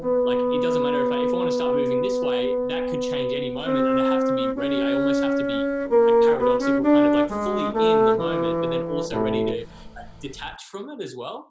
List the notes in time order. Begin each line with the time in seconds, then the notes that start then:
0.00 B3
3.64 C4
4.55 C#4
5.89 A#3
6.39 B3
6.59 C#4
6.82 D4
7.29 G#3
7.73 A3
8.16 E3
9.10 A2